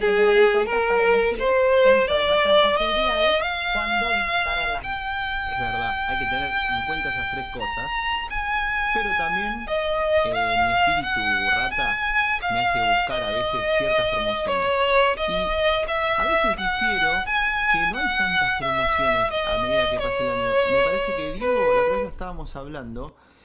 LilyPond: \new Staff \with { instrumentName = "violin" } { \time 4/4 \tempo 4 = 87 gis'4 ais'4 c''4 d''4 | dis''4 f''2 g''4~ | g''2. ais''4 | gis''2 dis''4 f''4 |
fis''4 gis''4 f''4 dis''4~ | dis''4 cis''4 dis''4 e''4 | fis''4 gis''4 fis''4 e''4 | dis''4 cis''2 b'4 | }